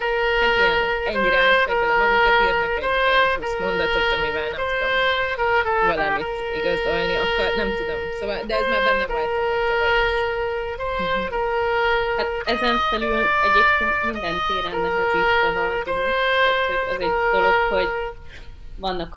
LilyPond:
\new Staff \with { instrumentName = "oboe" } { \time 4/4 \tempo 4 = 106 ais'2 c''4 ais'4~ | ais'4 c''4 ais'2 | c''4. ais'8 a'8 g'8 ais'4~ | ais'2. c''4 |
ais'2. c''4 | ais'2 dis''4 d''4~ | d''4 dis''4 ais'2 | c''2 ais'2 | }